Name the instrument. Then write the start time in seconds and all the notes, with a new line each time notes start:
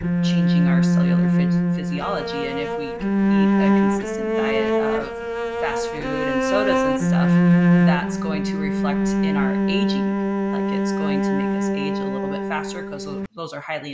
cello
0.02 F3
2.00 A#3
3.00 G3
4.01 A3
5.01 A#3
6.02 C4
7.00 F3
8.00 G3